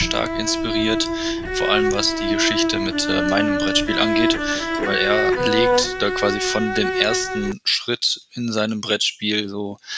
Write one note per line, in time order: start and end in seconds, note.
0.00 1.44 E4
1.45 1.94 F#4
1.94 2.91 E4
2.91 3.86 D4
3.86 4.35 E4
4.37 4.58 D4
4.58 4.83 E4
4.86 5.34 F#4
5.34 5.82 B3
5.82 7.52 F#4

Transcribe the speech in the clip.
stark inspiriert, vor allem was die Geschichte mit äh, meinem Brettspiel angeht, weil er legt da quasi von dem ersten Schritt in seinem Brettspiel so